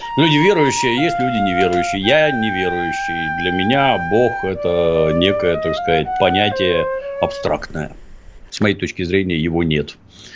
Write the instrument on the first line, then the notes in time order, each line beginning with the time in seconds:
flute
0.00 A#5
0.96 F5
2.02 G5
4.54 D5
5.52 D#5
5.76 F5
6.03 F#5
6.50 C5
7.00 C#5